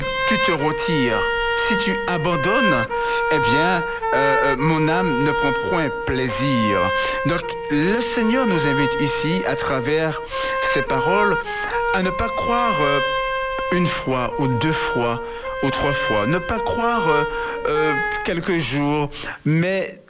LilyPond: \new Staff \with { instrumentName = "oboe" } { \time 4/4 \tempo 4 = 105 c''4 ais'2. | c''4 ais'2 a'4 | ais'2. c''4~ | c''4 ais'2.~ |
ais'2 c''4 ais'4 | gis'8 ais'8 c''2.~ | c''4 ais'2 c''4~ | c''4 ais'2 gis'4 | }